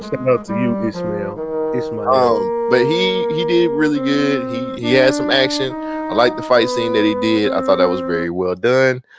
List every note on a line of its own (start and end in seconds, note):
0.00 0.43 G#3
0.47 0.91 G3
0.92 1.34 F3
1.34 2.21 D#3
2.21 3.92 A#3
3.92 4.79 C4
4.81 5.67 D4
5.67 6.53 D#4
6.53 7.40 B3
7.42 8.27 C4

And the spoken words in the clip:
Shout out to you, Ishmael. Ishmael. Um, but he he did really good. He he had some action. I like the fight scene that he did. I thought that was very well done.